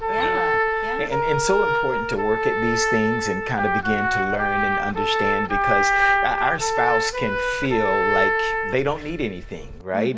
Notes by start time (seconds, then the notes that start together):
0.00 A4
1.10 A#4
2.16 A4
3.56 G4
3.82 F#4
4.37 G4
4.94 A4
5.49 G4
6.59 A4
7.13 B4
7.69 A4